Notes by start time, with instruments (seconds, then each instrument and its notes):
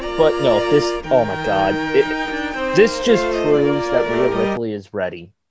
0.00 cello A#3, viola F4, violin D5 A#5
1.02 cello D#3, viola D#4, violin A#4 G5
2.04 cello D#4
2.30 cello D4
2.54 cello C4, violin C5
2.82 cello A#3
3.04 cello A3, viola F4, violin F5
3.31 violin D#5
3.52 violin D5
3.59 cello A#3, violin A#4
4.05 cello A3, viola G4
4.32 cello G3, violin D#5